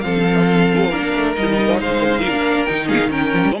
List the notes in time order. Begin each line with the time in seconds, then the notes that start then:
0.00 F3 C4 A4 F5
0.88 A#3 D4 A#4
1.14 A3
1.35 G3 D#4 D#5
1.79 G#3 C5 F5
2.19 A#3 D4 A#4
2.65 D#3 D#4 G5
2.87 G#4 F5
3.09 C#4 A#4 G5
3.33 F3
3.43 G3